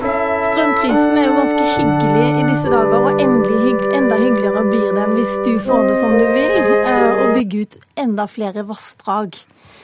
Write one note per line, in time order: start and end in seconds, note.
0.00 0.88 C#4
0.00 0.87 E4
0.00 2.62 A4
0.00 0.88 E5
0.88 1.75 D4
0.88 3.48 D4
0.88 2.62 F#5
1.76 2.63 D3
2.63 5.65 G3
2.63 5.65 B4
2.63 5.67 D5
3.48 6.52 G4
5.65 6.09 C4
5.65 6.95 C5
5.65 7.40 D#5
6.09 6.53 A#3
6.52 6.95 G#3
6.52 7.39 G#4
6.95 7.39 G3
6.95 7.40 A#4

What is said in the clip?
Strømprisen er jo ganske hyggelig i disse dager, og hygg, enda hyggeligere blir den hvis du får det som du vil, eh, og bygger ut enda flere vassdrag.